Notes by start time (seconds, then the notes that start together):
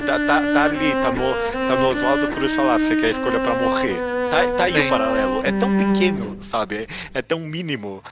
0.00 D4
0.74 C4
1.18 A#3
1.53 C4
1.92 D4
2.33 D#4
3.11 C4
3.89 B3
4.69 C4
5.44 G3